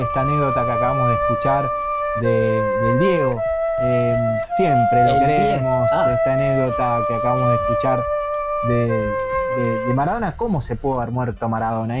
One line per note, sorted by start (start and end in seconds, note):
0.00 2.22 D5
2.23 3.34 C5
3.34 4.45 E5
4.48 5.57 F5
5.57 6.67 E5
6.67 8.87 D5
8.87 9.98 C5